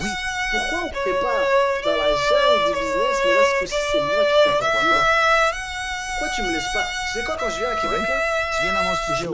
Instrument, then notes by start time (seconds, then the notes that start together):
violin
0.00 F#5
0.94 C#5
1.82 D5
2.73 C#5
3.70 D5
4.61 E5
5.52 F#5
7.38 E5